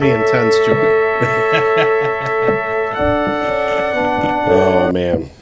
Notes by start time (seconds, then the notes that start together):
0.00 A3 A4 C#5 E5
2.94 D4 D5 F#5
3.44 C#4
3.92 B3 D4
4.45 A3 C#5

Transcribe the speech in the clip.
me intense joy. Oh man.